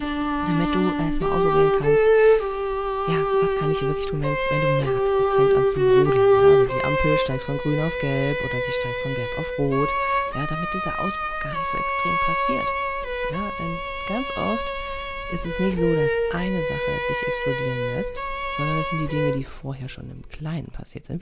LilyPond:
\new Staff \with { instrumentName = "viola" } { \time 4/4 \tempo 4 = 99 d'2 g'4 a'4 | g'2. c''4 | g'4. fis'8 g'4 c''4 | b'1 |
cis''4 dis''2 cis''4~ | cis''4. b'8 cis''2~ | cis''4. b'8 ais'4 b'4~ | b'2 cis''4. b'8 | }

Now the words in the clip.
damit du erstmal ausprobieren kannst, ja, was kann ich hier wirklich tun, wenn du merkst, es fängt an zu brodeln, ja, also die Ampel steigt von grün auf gelb oder sie steigt von gelb auf rot, ja, damit dieser Ausbruch gar nicht so extrem passiert. Ja, denn ganz oft ist es nicht so, dass eine Sache dich explodieren lässt, sondern es sind die Dinge, die vorher schon im Kleinen passiert sind.